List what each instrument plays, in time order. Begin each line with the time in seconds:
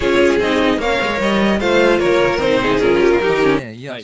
0.00 cello C#4, viola F4, violin G#4 C#5
0.39 cello C4, viola D#4, violin D#5
0.77 cello A#3, viola A#4, violin C#5 F5
1.01 cello G#3
1.20 cello G3, violin D#5
1.59 cello A3, viola F4, violin C5 F5
1.99 cello A#3, violin A#4 C#5
2.38 cello C4, viola D#4, violin C5
2.62 violin G#4
2.78 cello C#4, viola F4, violin A#4
3.00 violin G4
3.10 violin F4
3.21 cello D#4, viola D#4, violin G4
3.41 viola C#4